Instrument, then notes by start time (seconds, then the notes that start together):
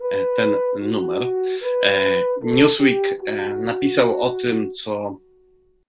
horn
0.00 B4
0.81 F#4
1.61 B4
2.41 A4
2.78 G4
3.19 F#4